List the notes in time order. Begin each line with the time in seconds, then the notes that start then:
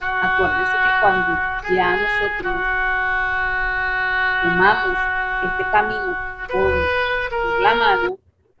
0.00 F#4
1.63 G#4
2.43 F#4
6.49 B4
7.31 A#4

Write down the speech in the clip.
Acuérdese que cuando ya nosotros tomamos este camino por, la mano,